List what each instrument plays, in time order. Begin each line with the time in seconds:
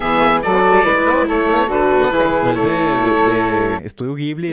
0.00 bassoon E3, viola B3, flute G#4, oboe E5
0.42 bassoon F#3, viola F#4, flute A4, oboe D5
0.84 bassoon G#3, viola E4, flute B4
1.28 bassoon A3, flute A4, oboe C#5
1.67 bassoon D3, viola F#4, oboe B4
2.10 bassoon E3, viola E4, flute G#4
2.54 bassoon A3, flute A4, oboe C#5